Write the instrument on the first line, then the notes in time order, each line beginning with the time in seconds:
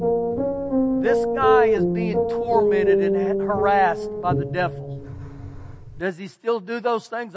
tuba
0.00 A#3
0.37 C#4
0.70 C4
1.05 A#3
1.41 A3
1.76 F3
2.13 A#3
2.51 G#3
2.82 G3
3.54 G#3
4.29 C#3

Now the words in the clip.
this guy is being tormented and harassed by the devil. Does he still do those things?